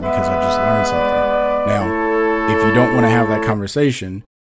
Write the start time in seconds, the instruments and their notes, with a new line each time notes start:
0.00 bassoon G#3, clarinet B3, oboe B4, flute E5
0.91 flute D5
1.78 bassoon A3, clarinet E4, oboe A4, flute C#5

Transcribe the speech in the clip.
because I just learned something. Now, if you don't want to have that conversation,